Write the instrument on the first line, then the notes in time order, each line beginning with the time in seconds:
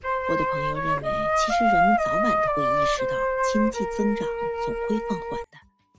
flute
0.03 C5
0.74 C#5
1.02 D#5
1.49 F5
1.97 D#5
2.47 D5
2.98 C5
3.73 A#4